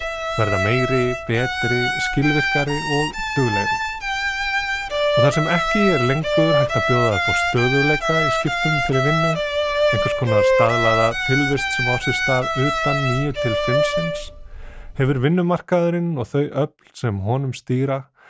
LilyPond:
\new Staff \with { instrumentName = "violin" } { \time 4/4 \tempo 4 = 135 e''2. fis''4~ | fis''4 g''4 ais''4 a''4~ | a''4 g''2 d''4 | e''2 d''4 e''4 |
f''4 g''4 e''4 f''4 | e''4 d''2 c''4 | e''4 fis''4 g''4 fis''4 | e''2 d''2 | }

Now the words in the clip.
verða meiri, betri, skilvirkari og duglegri. Og þar sem ekki er lengur hægt að bjóða upp á stöðuleika í skiptum fyrir vinnu einhvers konar staðlaða tilvist sem á sér stað utan nýju til fimmsins, hefur vinnumarkaðurinn og þau öll sem honum stýra